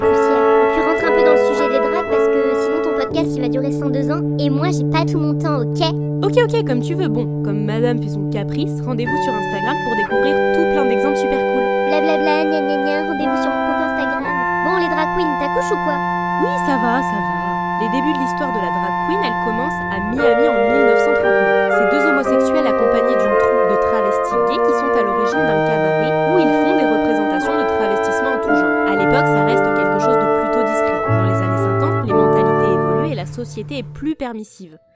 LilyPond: <<
  \new Staff \with { instrumentName = "trumpet" } { \time 4/4 \tempo 4 = 58 e''2. fis''4~ | fis''1~ | fis''8. a''4 g''2~ g''16~ | g''4.~ g''16 a''2~ a''16~ |
a''2.~ a''8 f''8~ | f''8 g''8 f''8 dis''2 d''8~ | d''8 g''2. f''8~ | f''4 e''2 d''4 | }
  \new Staff \with { instrumentName = "horn" } { \time 4/4 a'4 b'4 a'2~ | a'1~ | a'4.~ a'16 b'2~ b'16~ | b'8. c''2.~ c''16~ |
c''2.~ c''8 d''8~ | d''4. c''2 ais'8~ | ais'2~ ais'8 a'4.~ | a'2~ a'8 g'8 fis'4 | }
  \new Staff \with { instrumentName = "trombone" } { \time 4/4 cis'4 b8 e'8 cis'4 d'4~ | d'1~ | d'1~ | d'8. e'4 f'2~ f'16~ |
f'2.~ f'8 ais'8~ | ais'4 gis'8 g'4 f'4.~ | f'8 dis'2 e'4. | d'2 cis'4 a4 | }
  \new Staff \with { instrumentName = "tuba" } { \time 4/4 a4 gis4 a4 d4~ | d1~ | d8. fis4 g2~ g16~ | g8. c'4 f2~ f16~ |
f2.~ f8 ais8 | gis8 g4 c'8 ais8 a4 ais8~ | ais8 dis4 d'4 cis'4 d'8 | d8 g8 a4 a,4 d4 | }
>>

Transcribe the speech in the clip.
poussière. Et puis rentre un peu dans le sujet des dragues parce que sinon ton podcast il va durer 102 ans et moi j'ai pas tout mon temps, ok? Ok, ok, comme tu veux. Bon, comme madame fait son caprice, rendez-vous sur Instagram pour découvrir tout plein d'exemples super cool. Blablabla, gna gna gna, rendez-vous sur mon compte Instagram. Bon, les drag queens, t'accouches ou quoi? Oui, ça va, ça va. Les débuts de l'histoire de la drag queen, elles commencent à Miami en 1939. Ces deux homosexuels accompagnés d'une troupe de travestis gays qui sont à l'origine d'un cabaret où ils font des représentations de travestissement en tout genre. À l'époque, ça reste quelque chose de plutôt discret. Dans les années 50, les mentalités évoluent et la société est plus permissive.